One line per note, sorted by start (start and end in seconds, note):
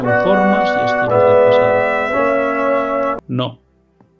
0.00 1.05 B3
0.00 1.08 F#4
0.00 2.11 D5
0.06 1.09 F#5
1.08 2.13 G#3
1.08 2.12 B3
1.08 3.19 E5
2.11 3.19 A#3
2.11 3.17 C#4
2.11 3.16 C#5